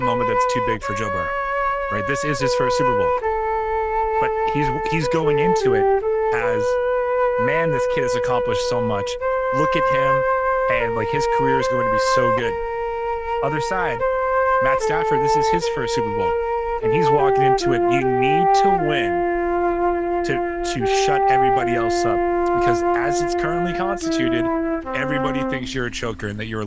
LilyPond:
\new Staff \with { instrumentName = "flute" } { \time 4/4 \tempo 4 = 75 b'4 cis''2 b'4 | a'2~ a'16 b'16 a'8 g'8 a'8 | b'2.~ b'8 c''8~ | c''4. ais'4 c''4 ais'8~ |
ais'4. c''4 a'4 ais'8~ | ais'4 a'8 g'8 f'8 g'4 f'8~ | f'2 g'4 f'4~ | f'2 e'4 c'4 | }